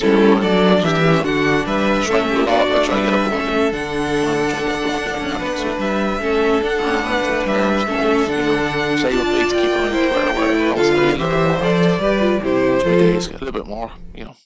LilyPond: <<
  \new Staff \with { instrumentName = "violin" } { \time 4/4 \tempo 4 = 145 a'4 d''4 e''4 fis''4 | e''2 d''4 e''4~ | e''4 fis''2.~ | fis''2 e''2 |
fis''2 e''2 | fis''2 a''4 g''4~ | g''2 f''4 e''4 | d''2 c''2 | }
  \new Staff \with { instrumentName = "violin" } { \time 4/4 e'4 a'4 g'4 fis'4 | b'4 a'8 g'8 fis'4 b'4 | a'1~ | a'4 b'2 a'4~ |
a'4 b'2 a'4~ | a'2 d''2 | c''4 cis''8 b'8 a'8 b'8 c''4~ | c''4 b'4 g'4 a'4 | }
  \new Staff \with { instrumentName = "viola" } { \time 4/4 cis'4 d'4. cis'8 d'4~ | d'4 cis'4 d'2 | cis'4 d'2.~ | d'2. cis'4 |
d'2. cis'4 | d'2 f'2 | e'8 d'8 e'4 f'4 g'4 | a'4 g'8 f'8 e'4 f'4 | }
  \new Staff \with { instrumentName = "cello" } { \time 4/4 g4 fis4 e4 d4 | g4 a4 b8 a8 g4 | a4 d2. | d'8 cis'8 b8 a8 g4 a4 |
d'8 cis'8 b8 a8 g4 a4 | d2 d'4 ais4~ | ais4 a4 d4 e4 | f4 g4 c4 f4 | }
>>